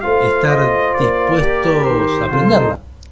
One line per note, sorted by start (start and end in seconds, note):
0.00 0.95 A3
0.00 1.39 F4
0.00 1.38 C5
0.00 0.45 F5
0.48 0.93 D#5
0.93 1.85 A#3
0.93 1.84 D5
1.38 2.30 G4
1.38 2.29 A#4
1.85 2.30 D#3
1.85 2.75 C5
2.30 2.75 C3
2.30 2.52 F4
2.30 2.75 A4
2.52 2.74 D#4